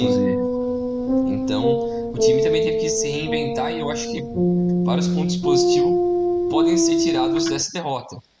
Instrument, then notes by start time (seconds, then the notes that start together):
tuba
0.00 B3
1.07 C4
1.61 A#3
2.17 A3
3.25 A#3
4.34 F3
5.42 F4
6.51 E4